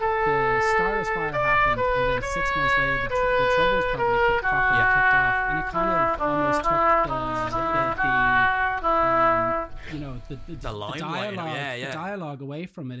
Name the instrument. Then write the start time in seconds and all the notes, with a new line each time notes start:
oboe
0.00 A4
1.32 D5
1.76 B4
2.21 C#5
3.10 B4
3.97 A#4
4.42 F#4
5.72 E4
6.18 D4
6.63 E4
7.08 D#4
7.50 E4
7.97 F#4
8.81 E4